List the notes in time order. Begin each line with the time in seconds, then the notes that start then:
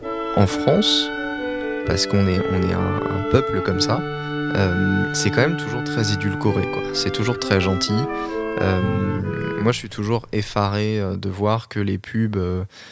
0.00 C#4 E4 A4 E5
0.45 D4 F#5
1.15 C#4
1.37 B3 B4
1.60 A3
1.84 G3 E5
2.29 A3 C#4 A4
2.53 G3
2.75 F#3 D4 D5
2.97 G3 E5
3.19 A3
3.44 C#4
3.69 D3 D4 F#5
6.45 B3 G4 G5
6.92 F5
7.38 C4 E5
7.84 G#3 B3 E4
8.07 D5
8.28 A3 C5
8.54 B3
8.77 A2 C4 A4
8.98 D4
9.21 E3 E4 G#4 B4